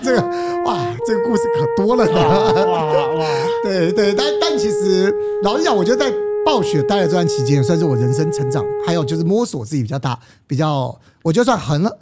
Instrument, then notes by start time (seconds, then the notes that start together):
horn
0.03 F4
0.98 A#4
1.89 A4
2.78 A#4
3.73 G#4